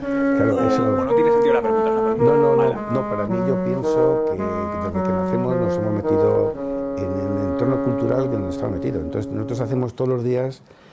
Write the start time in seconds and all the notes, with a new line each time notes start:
0.00 C#4
0.55 C4
1.08 A#3
1.61 A3
2.17 A#3
2.74 G#3
3.28 F#3
3.81 D#3
4.37 G#3
4.92 F#3
5.47 F3
6.01 D#3
6.53 C#3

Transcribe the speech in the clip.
claro, o, eso... o, no tiene sentido la pregunta? Es una pregunta no, no, mala. No, no, para mí yo pienso que desde que nacemos nos hemos metido en el entorno cultural que donde estaba metido. Entonces nosotros hacemos todos los días